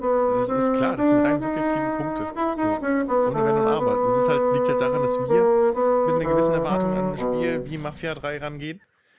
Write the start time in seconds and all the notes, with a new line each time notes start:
0.00 B3
0.47 C4
0.97 D4
1.39 D#4
2.35 E4
2.56 D#4
2.81 C#4
3.07 B3
3.32 A3
3.77 B3
5.27 A#3
5.73 B3
6.22 E3
6.68 F#3
7.16 B2